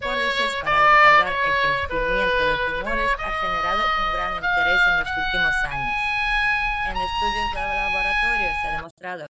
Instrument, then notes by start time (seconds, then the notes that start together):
oboe
0.01 C#5
0.65 D5
1.25 C#5
1.89 B4
2.85 C#5
3.18 D#5
4.42 F5
5.04 F#5
5.70 G#5
6.94 A#5
7.56 G#5